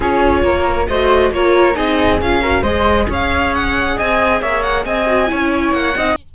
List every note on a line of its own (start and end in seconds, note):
0.00 0.43 C#4
0.00 0.88 F4
0.00 0.42 G#4
0.00 0.87 C#5
0.43 0.87 A#3
0.43 0.88 A#4
0.87 1.31 A3
0.87 1.33 F#4
0.87 1.33 C5
0.87 1.32 D#5
1.31 1.75 A#3
1.31 1.74 F4
1.31 1.75 A#4
1.31 1.75 C#5
1.74 2.21 C4
1.74 2.18 D#4
1.74 2.41 G#4
1.74 2.20 D#5
2.21 2.62 C#4
2.21 2.42 F4
2.21 2.63 F5
2.41 2.64 F#4
2.41 2.61 A#4
2.61 3.06 G#3
2.61 5.06 G#4
2.61 3.05 C5
2.61 3.07 D#5
3.09 3.97 C#4
3.09 3.96 C#5
3.09 3.54 F5
3.54 3.98 F#5
3.96 4.41 C4
3.96 4.40 D#5
3.96 4.42 G#5
4.40 4.85 A#3
4.40 4.85 C#5
4.40 4.62 E5
4.62 4.84 F#5
4.85 5.29 C4
4.85 5.30 D#5
4.85 5.72 G#5
5.06 5.27 F#4
5.27 5.72 C#4
5.27 5.93 E4
5.27 5.96 C#5
5.72 5.94 A#3
5.72 6.16 F#5
5.96 6.16 C4
5.96 6.16 D#4
5.96 6.16 D#5